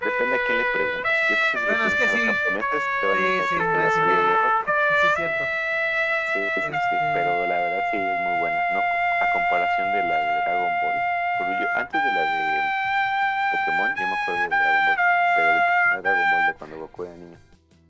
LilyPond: \new Staff \with { instrumentName = "trumpet" } { \time 4/4 \tempo 4 = 116 b'2 e''4 d''4~ | d''4 cis''2 a'4~ | a'4 d''4 e''2~ | e''4 f''2.~ |
f''1~ | f''2. g''4~ | g''2. gis''4 | g''4 f''2 g''4 | }